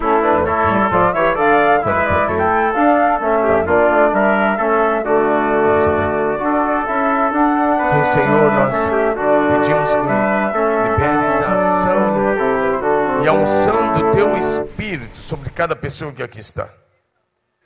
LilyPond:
<<
  \new Staff \with { instrumentName = "flute" } { \time 4/4 \tempo 4 = 131 a'8 b'8 cis''4 d''8 e''8 f''4 | e''8 d''8 cis''16 g''8. f''4 e''4 | d''4 e''2 d''4~ | d''2. e''4 |
fis''2 e''2 | d''2 e''2 | fis''8 e''8 d''4 b'4 a'8 b'16 c''16 | a'4 g'4 a'4 fis'4 | }
  \new Staff \with { instrumentName = "trumpet" } { \time 4/4 e'4 a'4. cis''8 d''4 | b'4 a'2~ a'8 g'8 | f'4 ais'4 a'4 fis'4~ | fis'2 a'2~ |
a'4 b'2 a'8 g'8 | fis'2 b'4 a'4~ | a'2~ a'8 g'4. | fis'4 d'4 e'4 d'4 | }
  \new Staff \with { instrumentName = "trombone" } { \time 4/4 cis'8 d'8 e'4 f'8 g'8 a'4 | e'2 d'4 cis'4 | d'2 cis'4 a4~ | a2 fis'4 e'4 |
d'2. cis'4 | d'2. cis'4 | d'8 cis'8 d'2 e'4 | d'8 c'8 b4 a2 | }
  \new Staff \with { instrumentName = "bassoon" } { \time 4/4 a4. g8 f8 e8 d4 | gis4 a4 d'4 a4 | ais8 a8 g4 a4 d4~ | d2 d'4 cis'4 |
d'4 b4 g4 a4 | d2 g4 a4 | d4 fis4 g4 c4 | d4 g,4 cis4 d4 | }
>>